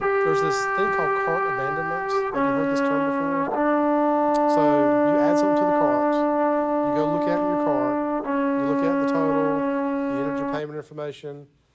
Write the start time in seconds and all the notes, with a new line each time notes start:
0.00 G4
2.33 C#4
3.54 D4
8.24 C#4